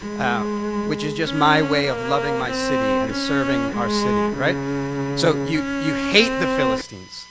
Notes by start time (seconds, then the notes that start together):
0.02 G#3
1.25 C#4
1.83 A#3
2.47 C4
3.09 C#4
3.73 G#3
4.32 C#3
5.54 C#4
6.17 C4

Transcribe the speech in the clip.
Uh, which is just my way of loving my city and serving our city, right? So you, you hate the Philistines.